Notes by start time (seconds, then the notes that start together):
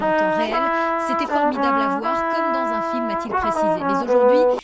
0.00 D#4
0.52 E4
1.28 D4
1.54 C#4
2.02 E4
3.31 F#4
3.42 E4
3.55 D#4
3.80 C#4
4.06 B3